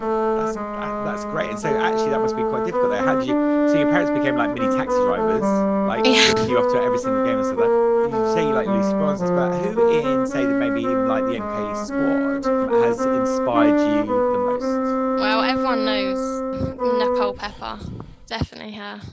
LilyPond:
\new Staff \with { instrumentName = "bassoon" } { \time 4/4 \tempo 4 = 111 a4 gis2 a4~ | a4 b8 c'8 d'2~ | d'8 c'8 b8 a8 g4 a4 | b4 c'4 ais4 a4 |
g4 f4 ais8 c'8 cis'4 | c'4 gis4 cis'4 c'8 ais8 | c'4 d'4 b4 c'4~ | c'2. b4 | }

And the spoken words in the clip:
that's that's great and so actually that must be quite difficult there how did you so your parents became like mini taxi drivers like Yeah. you off to every single game and stuff like that you say you like lucy bronze but who in say that maybe even like the mk squad has inspired you the most Well, everyone knows Nicole Pepper. Definitely her.